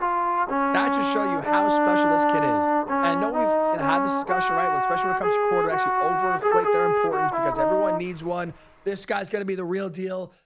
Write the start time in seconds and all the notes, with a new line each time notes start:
0.00 F4
0.49 C#4
1.44 D4
2.88 C#4
3.33 D#4
3.78 C#4
4.28 F#4
5.22 G#4
5.70 F#4
6.41 G#4
6.51 A4
6.64 G#4
7.11 F#4
7.32 E4
7.55 D#4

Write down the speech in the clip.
That just show you how special this kid is. And I know we've you know, had this discussion, right? Especially when it comes to quarterbacks, you overinflate their importance because everyone needs one. This guy's going to be the real deal.